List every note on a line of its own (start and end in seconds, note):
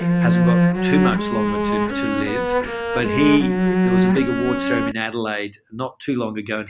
0.00 0.75 F3
0.75 1.13 F#3
1.15 1.90 G#3
1.90 2.26 C#4
2.26 2.64 B3
2.64 3.02 A#3
3.03 3.39 G#3
3.39 4.15 F#3
4.17 4.92 C#4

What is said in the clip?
hasn't got too much longer to to live. But he, there was a big award ceremony in Adelaide not too long ago, and